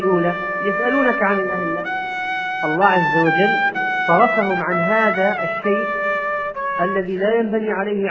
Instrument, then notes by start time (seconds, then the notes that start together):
trumpet
0.00 D5
1.84 F#5
2.80 A5
3.24 G5
3.74 F#5
4.19 E5
4.42 F#5
4.50 G5
4.70 E5
5.14 F#5
5.38 E5
5.62 D5
6.54 C#5